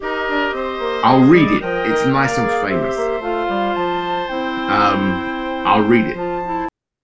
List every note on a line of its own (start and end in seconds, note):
0.00 0.29 D#4
0.00 1.04 G4
0.00 0.55 A#4
0.00 1.60 D#5
0.29 0.52 D4
0.52 0.79 C4
0.52 1.35 C5
0.79 1.04 A#3
1.04 1.31 G#3
1.04 1.57 G#4
1.32 1.59 G3
1.32 1.61 D5
1.60 1.88 F3
1.60 2.39 A#4
1.60 2.13 D#5
1.60 2.13 G5
1.88 2.13 D#3
2.13 2.66 A#3
2.13 2.66 D5
2.13 2.68 F5
2.39 2.66 G#4
2.66 2.96 C4
2.66 3.21 G4
2.66 6.68 C5
2.66 3.21 E5
2.96 3.19 A#3
3.19 3.46 A3
3.19 4.28 F4
3.19 3.74 F5
3.48 3.75 G3
3.74 4.29 F3
3.74 4.28 A5
4.28 6.14 C4
4.28 6.15 E4
4.28 6.15 G5
6.14 6.67 F3
6.14 6.42 F4
6.14 6.69 A5
6.45 6.69 E4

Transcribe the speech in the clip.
I'll read it. It's nice and famous. Um, I'll read it.